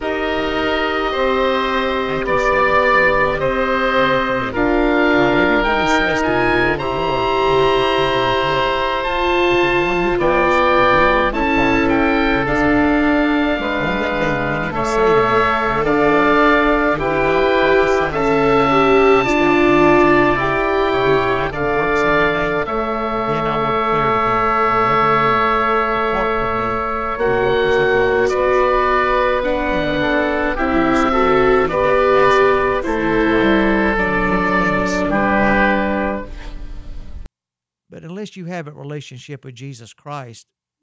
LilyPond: <<
  \new Staff \with { instrumentName = "oboe" } { \time 4/4 \tempo 4 = 53 dis''2 d''4 dis''4 | f''4 g''8 gis''8 ais''2 | a''4 g''4 a''8 g''8 f''4~ | f''4 e''4 f''4 g''4 |
a''2 g''4 f''4 | e''1 | fis''4 d''4 fis''4 e''4 | d''4 c''4 d''4 b'4 | }
  \new Staff \with { instrumentName = "oboe" } { \time 4/4 ais'4 c''4 d''4 c''4 | ais'2 c''2~ | c''4 d''4 a'2 | b'4 cis''4 d''4 b'4 |
e''4 d''4. cis''8 d''4 | cis''1~ | cis''4 b'4. a'8 g'8 a'8 | b'4 a'2 g'4 | }
  \new Staff \with { instrumentName = "viola" } { \time 4/4 g'1 | f'4 dis'8 f'8 g'2 | f'2 e'4 d'4~ | d'4 a'2 g'4 |
a'8 g'8 f'4 g'4 a'4~ | a'1 | fis'2 d'4 e'8 fis'8 | g'4 e'4 d'2 | }
  \new Staff \with { instrumentName = "bassoon" } { \time 4/4 dis'4 c'4 b4 c'4 | d'4 dis'4 e'2 | f'4 b4 cis'4 d'4 | gis4 a4 d'4 e'4 |
cis'4 d'4 e'4 d4 | a1 | ais4 b2 c'4 | b4 a8 g8 fis4 g4 | }
>>